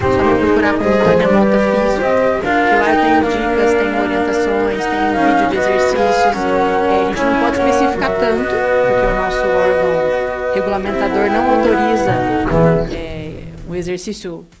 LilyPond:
<<
  \new Staff \with { instrumentName = "flute" } { \time 4/4 \tempo 4 = 149 c''4. d''8 dis''4 d''4~ | d''4 dis''4 f''4 g''4 | f''2.~ f''8. fis''16~ | fis''8. f''4 dis''4 f''4 fis''16~ |
fis''4.~ fis''16 gis''4 fis''4 e''16~ | e''8. dis''2.~ dis''16~ | dis''2. e''8 fis''8 | g''4 fis''2 e''4 | }
  \new Staff \with { instrumentName = "horn" } { \time 4/4 g'4 gis'8 ais'8 c''4. b'8~ | b'4 c''4 ais'2~ | ais'1~ | ais'4.~ ais'16 b'2 ais'16~ |
ais'4.~ ais'16 cis''2 ais'16~ | ais'8. b'2.~ b'16~ | b'2. g'8 a'8 | b'2~ b'8 a'8 gis'4 | }
  \new Staff \with { instrumentName = "cello" } { \time 4/4 dis'2 gis'4 d'8 g'8~ | g'2 f'4 dis'4 | d'2.~ d'8. dis'16~ | dis'4.~ dis'16 fis'4 gis'4 cis'16~ |
cis'4.~ cis'16 e'4 cis'4 fis'16~ | fis'1~ | fis'2. e'4~ | e'2 dis'4 b4 | }
  \new Staff \with { instrumentName = "double bass" } { \time 4/4 c'8 ais8 gis4 g8 f8 g4~ | g4 c'4 d'4 dis'4 | ais2.~ ais8. dis'16~ | dis'8. cis'4 b4 gis4 fis16~ |
fis4.~ fis16 cis'4 ais4 fis16~ | fis8. b2.~ b16~ | b2. c'4 | b8 a8 b4 b,4 e4 | }
>>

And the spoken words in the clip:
Só me uhum. procurar como Tânia Mota Físio que lá eu tenho dicas, tenho orientações, tenho vídeo de exercícios. É, a gente não pode especificar tanto, porque uhum. o nosso órgão regulamentador não autoriza uhum. é, o exercício